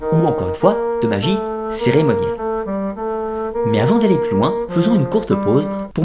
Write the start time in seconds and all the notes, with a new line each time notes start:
0.00 D#3
0.59 A#3
1.21 A3
1.78 A#3
2.37 A3
2.65 G3
2.95 A3
3.52 A#3
4.67 F3
5.28 G3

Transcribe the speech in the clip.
ou encore une fois de magie cérémonielle. Mais avant d'aller plus loin, faisons une courte pause pour